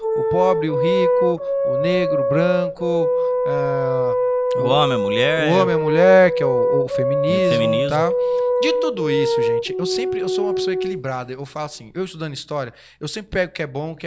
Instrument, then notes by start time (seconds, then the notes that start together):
horn
0.00 A4
0.67 B4
1.37 C#5
2.78 B4
5.51 A#4
6.22 B4
6.87 C#5
7.92 B4
8.96 A#4
9.66 F#4